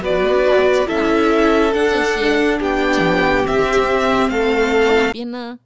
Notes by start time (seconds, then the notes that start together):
0.00 B3 F#4 B4 D5
0.86 C#4 E4 A4 E5
1.72 D4 F#5
2.59 B3 G4 G5
3.42 C4 E5
4.29 A3 A4 F5